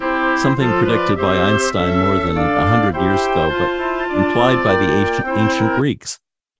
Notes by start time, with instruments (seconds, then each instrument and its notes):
0.00 bassoon C4, clarinet E4, oboe G4, flute C5
0.57 bassoon F3, clarinet F4, oboe A4
0.84 oboe B4, flute D5
1.14 bassoon C4, clarinet G4, oboe C5, flute E5
1.73 bassoon C#4, clarinet A4, oboe E5
2.34 bassoon D4, oboe D5, flute F5
2.91 bassoon E4, clarinet G4, oboe C5, flute G5
3.48 bassoon F4, clarinet F4, flute A5
3.78 bassoon E4
4.08 bassoon D4, oboe D5
4.37 bassoon C4
4.66 bassoon A#3, flute G5
5.22 bassoon C4, clarinet E4, oboe C5
5.57 oboe A#4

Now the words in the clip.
something predicted by Einstein more than a hundred years ago, but implied by the ancient, ancient Greeks.